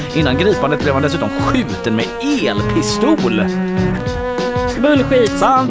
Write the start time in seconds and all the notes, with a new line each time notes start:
0.00 B3
0.83 C#4
1.58 A#3
2.40 G#3
3.17 F#3
3.97 B3
4.77 C#4